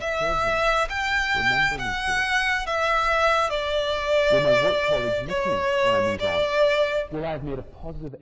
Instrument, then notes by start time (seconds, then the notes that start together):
violin
0.00 E5
0.89 G5
1.78 F#5
2.66 E5
3.50 D5
5.29 C#5
6.19 D5